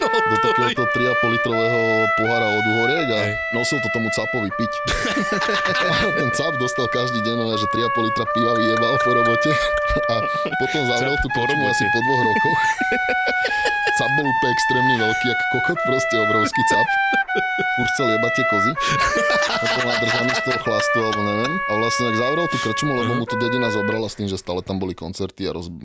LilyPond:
\new Staff \with { instrumentName = "trumpet" } { \time 4/4 \tempo 4 = 80 a'4 d''4 e''4 fis''4 | e''2 d''2~ | d''2 cis''4 d''4~ | d''2 fis''4 gis''4 |
a''4 fis''4 gis''4 a''4 | fis''4 e''4 a''8 g''8 fis''4 | e''4 cis''8 d''8 e''4. d''8 | cis''2. b'4 | }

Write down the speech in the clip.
do takéhoto 3,5 litrového pohára od uhoriek a nosil to tomu capovi piť. ten cap dostal každý deň, no, že 3,5 litra piva vyjebal po robote a potom zavrel tú krčmu asi po dvoch rokoch. Cap bol úplne extrémny veľký, jak kokot, proste obrovský cap. Furt chcel jebať tie kozy. A bol nadržaný z toho chlastu, alebo neviem. A vlastne ak zavrel tú krčmu, lebo mu to dedina zobrala s tým, že stále tam boli koncerty a roz,